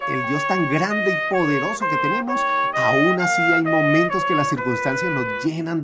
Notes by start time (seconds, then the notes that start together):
0.00 C#5
0.89 D#5
1.33 C#5
1.80 C5
2.27 C#5
2.72 D#5
3.18 F5
3.64 D#5
4.09 C#5
4.56 B4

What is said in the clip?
el Dios tan grande y poderoso que tenemos, aún así hay momentos que las circunstancias nos llenan